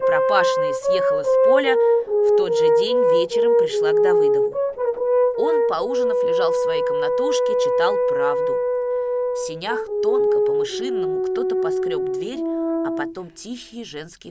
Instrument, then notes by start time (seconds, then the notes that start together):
horn
0.00 C5
0.81 C#5
1.23 C5
1.63 A#4
2.07 G#4
2.46 A#4
2.86 B4
3.30 A#4
3.69 G#4
4.51 C#5
4.77 B4
4.84 A#4
4.96 B4
5.34 A#4
5.77 B4
9.66 A4
9.86 G#4
10.69 F#4
12.33 E4